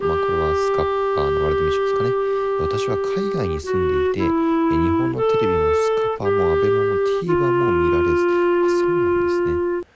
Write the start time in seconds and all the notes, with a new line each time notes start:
0.00 G4
3.63 F#4
4.15 E4
5.14 A4
6.21 G4
7.24 F4